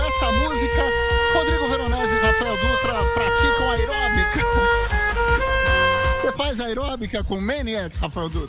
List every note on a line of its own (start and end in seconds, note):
0.00 0.49 C5
0.49 1.96 A#4
1.98 2.44 A4
2.44 2.93 C5
2.94 3.90 A#4
3.90 4.39 G#4
4.39 4.87 A#4
4.90 5.14 G#4
5.15 5.39 A#4
5.39 6.37 C5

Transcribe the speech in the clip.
Essa música, Rodrigo Veronese e Rafael Dutra praticam aeróbica. Você faz aeróbica com Maniac, Rafael Dutra?